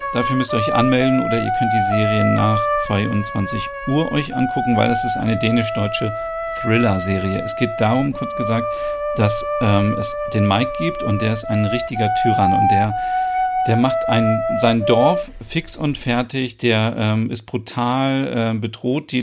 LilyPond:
\new Staff \with { instrumentName = "flute" } { \time 4/4 \tempo 4 = 126 cis''4 d''4 e''4 fis''4 | e''4 d''4 cis''2~ | cis''4 fis''2 e''4~ | e''1~ |
e''4 d''2.~ | d''1 | e''4 fis''4 g''4 fis''4~ | fis''4 e''2 d''4 | }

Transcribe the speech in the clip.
Dafür müsst ihr euch anmelden oder ihr könnt die Serie nach 22 Uhr euch angucken, weil das ist eine dänisch-deutsche Thriller-Serie. Es geht darum, kurz gesagt, dass ähm, es den Mike gibt und der ist ein richtiger Tyrann und der der macht ein, sein Dorf fix und fertig, der ähm, ist brutal, äh, bedroht die